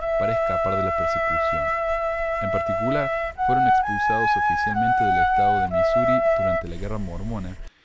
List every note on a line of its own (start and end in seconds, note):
0.00 3.33 E5
3.35 3.82 F#5
3.82 4.73 G#5
4.73 5.68 F#5
5.70 6.65 E5